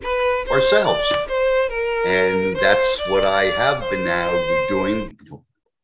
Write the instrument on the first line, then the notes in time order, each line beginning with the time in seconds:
violin
0.02 B4
0.46 C5
0.84 D5
1.28 C5
1.69 A#4
2.54 C5
2.97 D5
3.80 C5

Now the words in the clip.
ourselves. And that's what I have been now doing